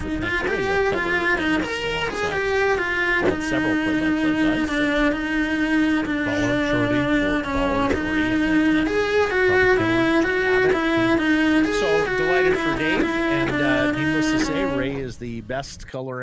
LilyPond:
\new Staff \with { instrumentName = "cello" } { \time 4/4 \tempo 4 = 129 dis'8 f'8 g'4 f'4 dis'8 ais'8~ | ais'8 gis'8 g'4 f'4 dis'4~ | dis'2 d'4 dis'4~ | dis'4 d'2. |
cis'4 dis'2 gis'4 | fis'4 e'4 fis'4 e'4 | dis'4 gis'4 fis'4 e'8 dis'8 | e'4 d'4 dis'4 cis'4 | }